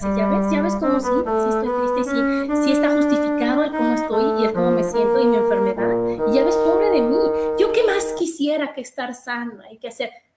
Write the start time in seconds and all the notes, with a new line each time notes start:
0.01 G3
0.81 C4
1.02 B3
1.25 A3
1.64 B3
2.05 C#4
2.47 D4
3.71 D#4
4.11 A3
4.54 F3
4.91 A#3
5.76 A#2
6.16 D#3